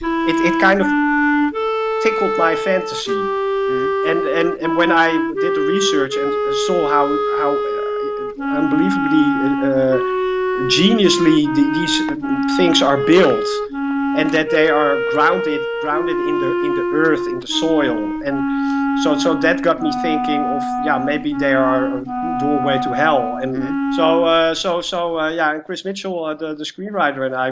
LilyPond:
\new Staff \with { instrumentName = "clarinet" } { \time 4/4 \tempo 4 = 79 e'4 d'4 a'2 | g'2 e'4 g'4 | gis'2. cis'4~ | cis'4 fis'4. f'8 dis'4 |
cis'4 gis'4 cis'4 ais'4~ | ais'4 f'2 dis'4 | cis'2 b2 | cis'4 b2 cis'4 | }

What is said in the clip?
It it kind of tickled my fantasy, Mhm. and and and when I did the research and saw how how uh, unbelievably uh, geniusly the, these things are built, and that they are grounded grounded in the in the earth in the soil and so so that got me thinking of yeah maybe they are a doorway to hell and Mhm. so uh, so so uh, yeah and Chris Mitchell uh, the the screenwriter and I